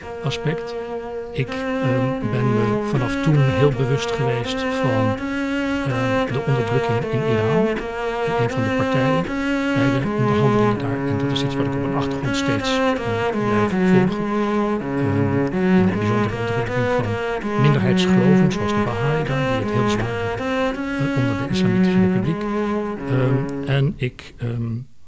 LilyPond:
\new Staff \with { instrumentName = "cello" } { \time 4/4 \tempo 4 = 81 ais2 c'4 gis4 | cis'8 c'8 ais4 c'4 cis'4 | c'8 ais4 a4 ais4 c'8~ | c'8 cis'4 gis4 cis4.~ |
cis8 cis'8 c'8 ais8 gis8 fis8 gis4 | cis4 fis8 gis8 ais8 b8 ais8 gis8 | fis4 gis8 ais8 c'8 gis8 ais8 c'8 | cis'4 fis4 gis4 cis4 | }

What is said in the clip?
aspect. Ik um, ben me vanaf toen heel bewust geweest van de onderdrukking in Iran, een van de partijen bij de onderhandelingen daar. En dat is iets wat ik op een achtergrond steeds uh, blijf volgen. Um, in het bijzonder de onderdrukking van minderheidsgeloven, zoals de Baha'i daar, die het heel zwaar hebben uh, onder de Islamitische Republiek. Um, en ik um,